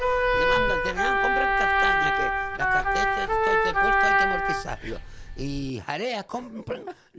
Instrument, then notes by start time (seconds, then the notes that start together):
oboe
0.00 B4
0.96 G4
2.59 F#4
2.84 G4
3.27 A4
3.74 G4